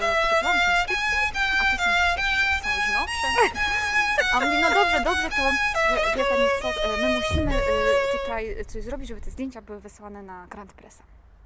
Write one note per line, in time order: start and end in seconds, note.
0.00 0.43 E5
0.43 0.87 F5
0.87 1.31 G#5
1.34 1.78 G5
1.78 2.17 F5
2.17 2.61 G5
2.63 3.07 G#5
3.07 3.51 A#5
3.55 4.18 G#5
4.18 4.39 F#5
4.39 5.05 F5
5.06 5.28 F#5
5.30 5.74 G#5
5.74 5.95 E5
5.95 6.04 D#5
6.04 6.15 E5
6.17 6.60 C#5
6.60 7.49 D#5
7.50 8.38 C#5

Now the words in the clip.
fotografowałam, czyli z tych zdjęć, a te są świeższe, te są już nowsze. A on mówi, no dobrze, dobrze, to wie, wie pani co, y, my musimy y, tutaj coś zrobić, żeby te zdjęcia były wysłane na Grand Pressa.